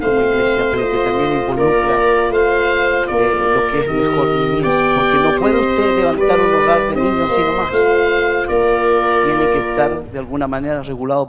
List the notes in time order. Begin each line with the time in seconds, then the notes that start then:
0.00 A3 C4 C5 F5
0.77 F4 D#5
1.56 A#3 A#4 D5
2.29 A3 C5 F5
3.07 A#3 A#4 D5
3.86 D#3 G4 D#5
4.62 B3 D5 G5
5.37 C4 C5 D#5
6.16 G3 B4 D5
6.95 C4 C5 D#5
7.28 A#3
7.70 A3 F4 F5
8.47 A#3 A#4 D5